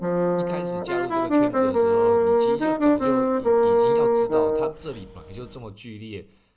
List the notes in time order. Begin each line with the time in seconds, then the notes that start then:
0.00 F3
0.86 F4
1.09 E4
1.28 D4
1.53 C4
1.72 A#3
2.59 D#4
2.79 D4
2.99 C4
3.43 A#3
4.28 D#3